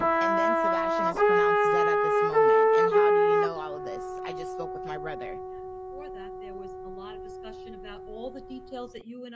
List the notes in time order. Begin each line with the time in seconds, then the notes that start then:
0.00 E4
1.17 G#4
2.32 A4
2.91 G#4
3.48 F#4